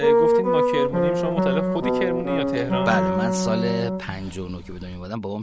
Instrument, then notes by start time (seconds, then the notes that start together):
bassoon
0.00 A#3
0.42 B3
0.92 F3
1.34 F#3
1.79 B2
2.23 C#3
2.68 F#3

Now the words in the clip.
گفتین ما کرمونیم. شما متعلق خودی کرمونی یا تهران؟ بله من سال 59 که به دنیا اومدم بابام